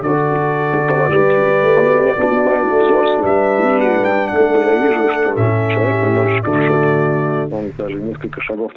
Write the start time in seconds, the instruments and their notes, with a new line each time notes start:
0.00 tuba D3, trombone F#4, horn A4, trumpet D5
1.07 tuba G3, trombone G4, horn B4
1.61 tuba A3
2.16 tuba B3, trombone D4, horn F#4
2.69 tuba A3
3.23 tuba G3, horn B4, trumpet E5
3.79 trumpet F#5
4.04 trumpet G5
4.27 tuba A3, horn A4, trumpet F#5
5.36 tuba A2, trombone C#4, trumpet E5
5.89 horn G4
6.42 tuba D3, trombone A3, horn F#4, trumpet D5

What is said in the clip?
у вас были? Положительные. Он на меня поднимает взор свой, и как бы я вижу, что человек немножечко в шоке. Он даже несколько шагов